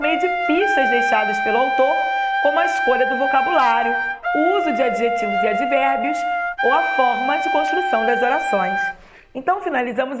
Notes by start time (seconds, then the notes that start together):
0.00 F5
0.59 G5
4.23 F5
6.57 G5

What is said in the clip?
meio de pistas deixadas pelo autor, como a escolha do vocabulário, o uso de adjetivos e advérbios ou a forma de construção das orações. Então finalizamos